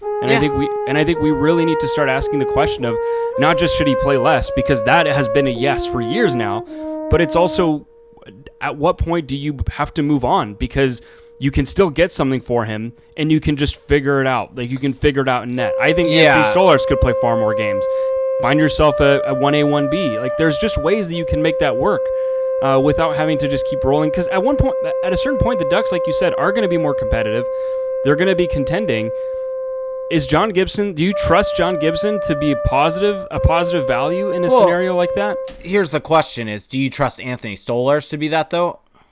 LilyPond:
\new Staff \with { instrumentName = "horn" } { \time 4/4 \tempo 4 = 54 gis'4 ais'4 gis'8 ais'8 c''4 | cis''4 f'4 dis'4 ais'4~ | ais'1~ | ais'2 c''2~ |
c''4 d''2 c''4~ | c''1~ | c''1 | d''2 c''2 | }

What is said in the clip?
And I think we and I think we really need to start asking the question of not just should he play less because that has been a yes for years now, but it's also at what point do you have to move on because you can still get something for him and you can just figure it out. Like you can figure it out in net. I think Yeah. Anthony Stolarz could play far more games. Find yourself a, a 1A, 1B. Like there's just ways that you can make that work. Uh, without having to just keep rolling, because at one point, at a certain point, the Ducks, like you said, are going to be more competitive. They're going to be contending, is John Gibson? Do you trust John Gibson to be a positive, a positive value in a Well- scenario like that? Here's the question: Is do you trust Anthony Stolarz to be that though,